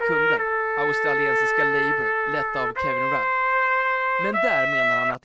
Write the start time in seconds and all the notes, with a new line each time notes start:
0.00 A#4
0.38 A4
2.76 C5
4.33 E5